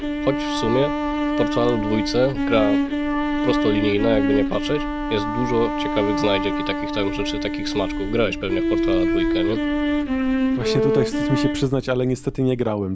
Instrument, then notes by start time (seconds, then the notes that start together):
viola
0.00 D4
2.35 C#4
2.90 D4
3.97 C#4
4.52 D4
8.48 E4
9.54 D4
10.06 C4
10.60 A3
11.11 D4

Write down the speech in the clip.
Choć w sumie w portalu dwójce gra prostolinijna, jakby nie patrzeć, jest dużo ciekawych znajdziek i takich tam rzeczy, takich smaczków. Grałeś pewnie w Portala dwójkę, nie? Właśnie tutaj wstyd mi się przyznać, ale niestety nie grałem.